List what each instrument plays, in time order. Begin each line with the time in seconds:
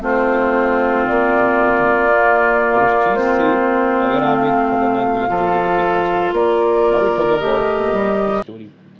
0.00 bassoon A3, clarinet C4, oboe F4, flute C5
1.07 bassoon A#3, flute D5
2.12 clarinet A#3
3.15 clarinet C4, flute C5
4.22 bassoon A3, flute F5
5.27 bassoon F3, clarinet F4, oboe A4
6.32 bassoon A#3, oboe A#4, flute D5
7.38 bassoon A3, clarinet G4, flute D#5
7.92 bassoon G3